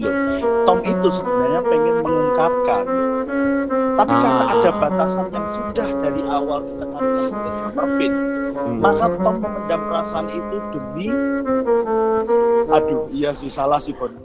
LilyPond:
\new Staff \with { instrumentName = "bassoon" } { \time 4/4 \tempo 4 = 147 cis'4 ais4 fis4 b4 | ais4 b2 c'4 | cis'4 c'4 cis'8 c'8 ais8 gis8 | fis4 gis4 cis2~ |
cis4 c'4 gis4 cis'4~ | cis'4 cis8 dis8 f8 fis8 gis4~ | gis2. cis'4 | c'8 ais8 a4 ais4 dis4 | }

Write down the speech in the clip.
loh Tom itu sebenarnya pengen mengungkapkan tapi karena Ah. ada batasan yang sudah dari awal ditekankan oleh Summervin Hmm. maka Tom memendam perasaan itu demi aduh iya sih salah sih Bon